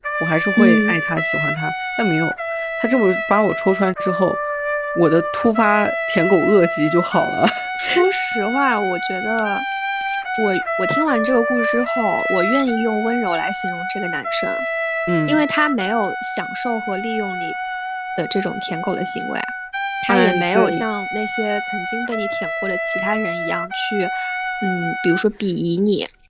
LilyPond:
\new Staff \with { instrumentName = "trumpet" } { \time 4/4 \tempo 4 = 76 d''4. e''8 fis''4 e''4~ | e''4 d''2 e''4~ | e''4 fis''2. | g''4 fis''8 e''8 d''4 e''4 |
fis''2 e''2 | fis''1~ | fis''4 g''4 fis''2 | e''2 fis''2 | }